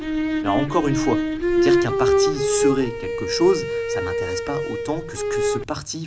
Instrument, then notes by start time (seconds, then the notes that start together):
viola
0.00 D#4
0.45 D4
0.69 D#4
1.41 F4
1.87 G4
2.35 G#4
2.81 A#4
5.14 G#4